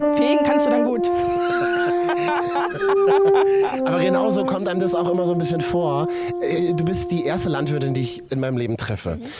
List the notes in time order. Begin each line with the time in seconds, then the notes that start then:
0.00 D4
0.92 F4
2.78 G4
3.69 C4
4.59 F4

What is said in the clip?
Fegen kannst du dann gut. Aber genauso kommt einem das auch immer so ein bisschen vor. Äh, Du bist die erste Landwirtin, die ich in meinem Leben treffe.